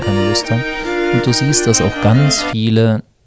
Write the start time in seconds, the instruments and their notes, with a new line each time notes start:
0.00 cello A#3, viola F4, violin D5 A#5
0.41 viola D#4, cello D#4, violin A#4 G5
0.84 cello D4, viola F4, violin F5
1.25 viola D#4, cello D#4, violin G5
1.49 cello D4, viola F4
1.70 cello C4, viola D#4, violin D#5
1.91 cello A#3, viola D4
2.14 cello A3, viola C4, violin F5
2.37 cello B3, viola D4